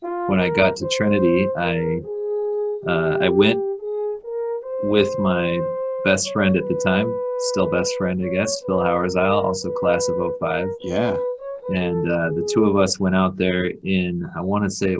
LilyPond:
\new Staff \with { instrumentName = "horn" } { \time 4/4 \tempo 4 = 150 f'4 ais'4 c''2 | ais'4 gis'2 g'4~ | g'4. gis'4 ais'4 c''8~ | c''2.~ c''8 cis''8~ |
cis''8 b'2.~ b'8~ | b'8 cis''4 b'4 ais'4. | b'2 ais'4 b'4~ | b'8 cis''8 b'8 a'4 gis'4. | }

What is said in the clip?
when I got to Trinity, I uh, I went with my best friend at the time, still best friend, I guess, Phil Hauersile, also class of 05. Yeah. And uh, the two of us went out there in, I want to say it